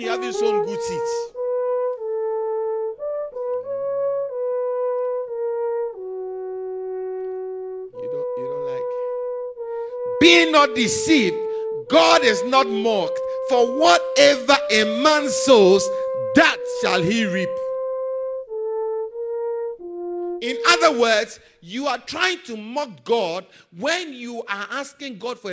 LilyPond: \new Staff \with { instrumentName = "horn" } { \time 4/4 \tempo 4 = 91 fis'8 gis'8 ais'4 b'4 a'4~ | a'8 d''8 b'8 cis''4 b'4. | ais'4 fis'2. | b'2~ b'8 ais'8 b'4 |
a'2 b'4 g'8 c''8~ | c''2 d''4 c''4~ | c''4 b'4 c''2 | a'4 ais'4 f'4 ais'4 | }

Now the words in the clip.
you haven't sown good seeds. Mm. You don't, you don't like. Be not deceived. God is not mocked. For whatever a man sows, that shall he reap. In other words, you are trying to mock God when you are asking God for